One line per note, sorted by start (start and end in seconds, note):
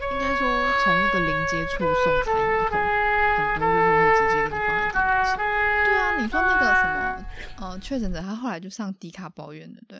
0.00 1.79 C#5
1.80 2.24 B4
2.26 2.70 A4
2.70 3.60 G#4
3.60 4.49 A4
4.50 4.93 G#4
4.93 5.37 F#4
5.37 6.27 G#4
6.32 7.21 F#4